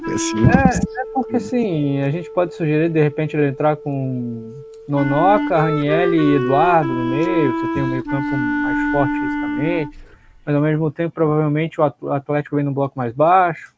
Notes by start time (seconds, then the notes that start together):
0.00 E4
0.61 A4
4.93 D4
5.52 A4
5.87 G4
6.15 F#4
6.79 E4
8.04 D4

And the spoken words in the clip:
Assim, é, é porque assim, a gente pode sugerir de repente ele entrar com Nonoca, Raniel e Eduardo no meio. Você tem um meio-campo mais forte fisicamente mas ao mesmo tempo provavelmente o Atlético vem no bloco mais baixo.